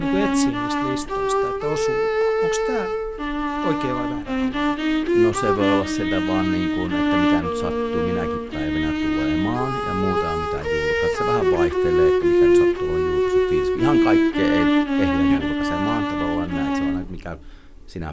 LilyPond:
\new Staff \with { instrumentName = "viola" } { \time 4/4 \tempo 4 = 113 cis'4 d'4 g'4 a'4~ | a'2 d'2 | c'8 d'8 dis'8 f'8 g'8 d'8 dis'4~ | dis'4 d'4 ais2 |
dis'2 gis'2 | ais'4 gis'8 fis'16 f'16 fis'4 f'4 | fis'2 e'4 d'4 | cis'4 d'2 cis'4 | }